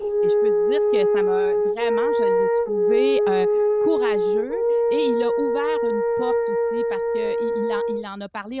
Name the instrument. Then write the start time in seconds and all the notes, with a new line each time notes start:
horn
0.00 G#4
1.77 A#4
2.66 G#4
4.49 A#4